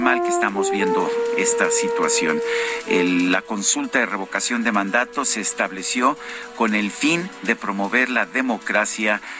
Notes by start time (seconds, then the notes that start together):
0.00 F4
0.54 G4
0.79 A4
1.04 A#4
2.86 A4
3.09 A#4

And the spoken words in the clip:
mal que estamos viendo esta situación la consulta de revocación de mandato se estableció con el fin de promover la democracia